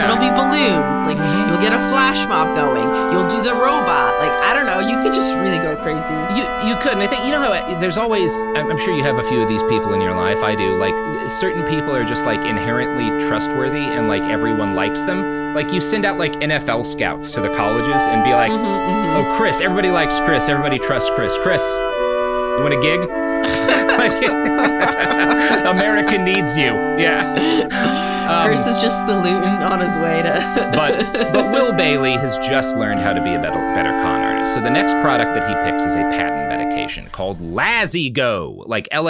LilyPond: <<
  \new Staff \with { instrumentName = "flute" } { \time 4/4 \tempo 4 = 52 g'8 a'8 b'4 c''4 d''4 | e''2. cis''4~ | cis''2 fis''2~ | fis''2.~ fis''8 g''8 |
a''4 fis''4 e''4 d''4 | e''4 fis''2. | d''2. e''4~ | e''8 f''8 g''4 f''2 | }
  \new Staff \with { instrumentName = "oboe" } { \time 4/4 d'4 g'4. fis'8 g'4~ | g'8 a'8 b'2 a'4~ | a'1~ | a'2. d''4 |
e''4 d''4 b'2 | a'1 | g'1~ | g'4 a'2. | }
  \new Staff \with { instrumentName = "clarinet" } { \time 4/4 b8 c'8 d'4 c'4 b4 | c'4 b2 e'4~ | e'2 d'2~ | d'2. a'4~ |
a'2 g'4 fis'4 | e'4 d'2 c'4 | b2. c'4~ | c'8 d'8 e'4 d'2 | }
  \new Staff \with { instrumentName = "bassoon" } { \time 4/4 g2 a4 b4 | c'4 gis2 a4~ | a2 d2~ | d2. d'4 |
cis'4 d'4 e'4 b4 | cis'4 d'2 d4 | g2. c'4~ | c'4 cis'4 d'2 | }
>>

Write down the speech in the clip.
Mm-hmm. it'll be balloons like you'll get a flash mob going you'll do the robot like i don't know you could just really go crazy You you could, and I think you know how there's always. I'm, I'm sure you have a few of these people in your life. I do. Like certain people are just like inherently trustworthy, and like everyone likes them. Like you send out like NFL scouts to the colleges and be like, Mm-hmm, "Oh, Chris, everybody likes Chris. Everybody trusts Chris. Chris, you want a gig? Like, America needs you. Yeah." Um, chris is just saluting on his way to but but Will Bailey has just learned how to be a better, better con artist. So the next product that he picks is a patent medication called Las-I-Go, like L